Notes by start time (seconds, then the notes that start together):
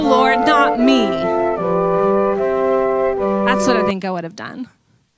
0.00 A3 C4 A4 F5
0.39 B3 D4
0.76 E4 G4 E5
0.82 C4
1.17 F4 A4
1.56 F3 G4 B4 D5
1.97 G3
2.36 C4 C5 E5
3.15 G3 B4 D5
3.55 F#4